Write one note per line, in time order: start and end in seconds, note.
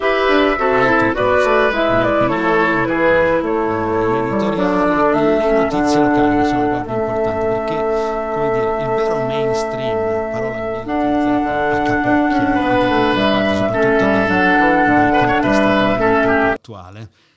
0.00 0.28 E4
0.00 0.57 G4
0.00 0.59 B4
0.00 1.13 E5
0.28 0.57 D4
0.58 1.15 C4
0.58 0.85 F#4
0.58 1.16 A4
0.85 1.13 E4
1.13 1.44 B3
1.13 1.70 F#4
1.13 2.30 B4
1.13 1.72 D5
1.44 1.70 A3
1.70 2.27 G#3
1.70 4.56 E4
1.70 2.03 E5
2.03 2.28 D5
2.27 2.84 A3
2.27 2.87 A4
2.27 2.85 C#5
2.85 3.42 E3
2.85 3.43 G#4
2.85 3.42 B4
3.42 4.27 A3
3.42 12.54 A4
3.42 4.57 C#5
4.29 4.55 G3
4.55 4.84 F#3
4.55 5.42 D4
4.55 5.13 D5
4.87 5.13 D3
5.13 5.69 A3
5.13 5.70 E5
5.42 5.71 C#4
5.69 6.83 D3
5.69 6.86 D4
5.69 6.85 F#5
6.85 10.85 A3
6.85 10.85 C#4
6.85 10.86 E5
10.85 13.70 D4
10.85 11.42 D4
10.85 13.14 F#5
11.43 12.00 D3
12.01 12.29 D4
12.29 12.58 C#4
12.54 12.88 B3
12.54 13.68 B4
12.88 13.15 A3
13.15 13.72 G3
13.15 14.29 E5
13.72 13.99 A3
13.72 14.26 C#4
13.72 15.12 A4
13.99 14.28 G3
14.26 14.57 F#3
14.26 15.97 D4
14.26 15.42 F#5
14.59 14.85 E3
14.85 15.42 D3
15.12 15.27 B4
15.27 15.41 C#5
15.42 15.97 G3
15.42 15.99 B4
15.42 16.56 E5
15.97 16.55 A3
15.97 16.55 C#4
15.97 16.27 A4
16.27 16.56 G4